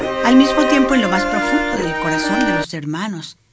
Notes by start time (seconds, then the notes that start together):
0.00 C4 G4 C5 D#5
0.88 D4 F4 F5
1.39 A#4
1.79 D#4 G5
2.22 D4